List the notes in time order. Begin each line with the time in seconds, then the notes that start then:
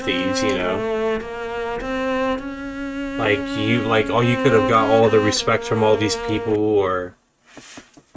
0.00 C4
0.61 A3
1.20 A#3
1.80 C4
2.38 C#4
4.19 C4
4.74 C#4
5.06 C4
5.36 A#3